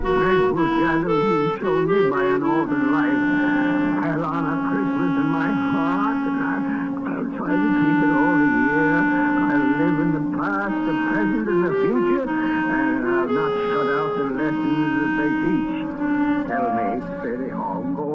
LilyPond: \new Staff \with { instrumentName = "clarinet" } { \time 4/4 \tempo 4 = 113 fis'4 e'4 a'4 fis'8 g'8 | fis'8 e'8 d'2. | cis'1~ | cis'2 d'2~ |
d'1 | dis'4. f'8 g'8 f'8 dis'4~ | dis'8 f'8 gis'2 dis'4~ | dis'2 d'4 ais4 | }